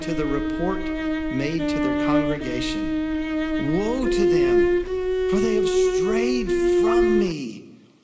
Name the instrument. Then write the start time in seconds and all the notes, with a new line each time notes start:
viola
0.00 D#4
1.58 D4
2.39 D#4
4.02 F4
4.85 F#4
6.45 F4